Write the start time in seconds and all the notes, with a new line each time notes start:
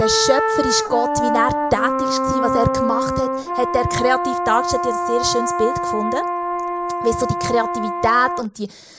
0.00 A4
0.87 D4
1.74 C4
3.45 F4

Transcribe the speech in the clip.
Der Schöpfer ist Gott, wie er tätig war, was er gemacht hat, hat er kreativ dargestellt. Ich habe ein sehr schönes Bild gefunden. Wie so die Kreativität und die